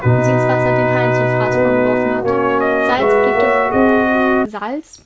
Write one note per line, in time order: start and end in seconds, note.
0.00 1.52 B2
0.00 2.25 D#4
0.00 2.96 F#4
0.00 2.23 B4
1.53 2.22 B3
2.22 2.96 A#3
2.22 2.99 C#4
2.22 2.59 C#5
2.59 2.96 D#5
2.98 3.34 G#3
2.98 4.46 F#4
2.98 3.35 B4
2.98 3.71 E5
3.34 3.71 A#3
3.34 3.69 C#5
3.69 4.46 C4
3.69 4.06 G#4
3.69 4.45 D#5
4.11 4.46 F#4